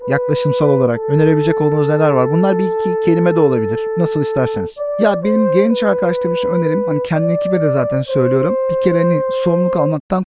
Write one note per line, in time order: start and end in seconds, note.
0.00 0.91 B4
0.91 4.72 A4
4.76 5.23 D5
5.23 5.68 C5
5.68 7.11 B4
7.12 8.06 D5
8.06 9.97 C5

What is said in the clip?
yaklaşımsal olarak önerebilecek olduğunuz neler var? Bunlar bir iki kelime de olabilir. Nasıl isterseniz. Ya benim genç arkadaşlarım için önerim hani kendi ekibe de zaten söylüyorum. Bir kere hani sorumluluk almaktan